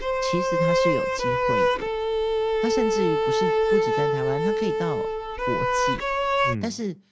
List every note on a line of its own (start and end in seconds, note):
0.00 1.19 C5
1.19 1.79 B4
1.80 5.38 A4
5.38 5.98 B4
6.00 6.55 C#5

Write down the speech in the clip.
其实它是有机会的。它甚至于不是不止在台湾，它可以到国际。嗯，但是